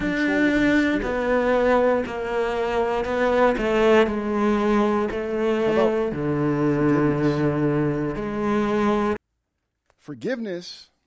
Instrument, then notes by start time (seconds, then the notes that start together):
cello
0.00 D4
1.02 B3
2.06 A#3
3.05 B3
3.57 A3
4.07 G#3
5.11 A3
6.12 D3
8.14 G#3